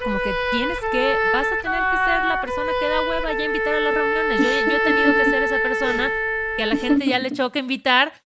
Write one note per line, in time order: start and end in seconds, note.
0.00 0.81 B4
0.81 1.63 A4
1.64 2.46 F#4
2.46 3.27 B4
3.27 6.97 A4